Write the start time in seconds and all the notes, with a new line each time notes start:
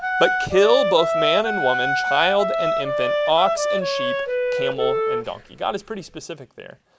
0.00 F#5
0.49 D5
0.95 E5
1.43 F#5
2.37 E5
2.84 D5
3.35 E5
3.56 D5
3.80 C#5
4.27 B4
4.76 A4